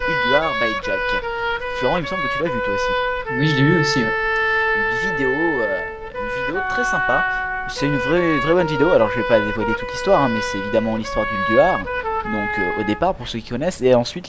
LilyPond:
\new Staff \with { instrumentName = "oboe" } { \time 4/4 \tempo 4 = 147 b'4 cis''4 b'4 ais'4 | b'4 cis''4 b'2 | a'1~ | a'2. b'4 |
fis'2. b'4 | cis''4 ais'4 b'4. ais'8 | b'2. cis''4~ | cis''4 b'8 a'8 gis'2 | }